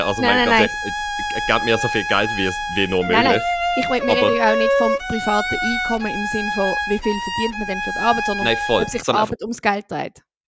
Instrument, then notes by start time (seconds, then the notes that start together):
violin
0.00 G#5
3.00 F5
4.00 C#5
4.99 F#5
6.00 G#5
7.01 A#5
7.52 G#5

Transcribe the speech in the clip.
Also, Nein, mein, nein, ganz ehrlich, äh, gebt mir so viel Geld wie, wie nur Nein, nein. möglich. Ich will, wir reden ja auch nicht vom privaten Einkommen im Sinn von, wie viel verdient man denn für die Arbeit, sondern Nein, voll. ob sich die Sondern Arbeit ums Geld dreht.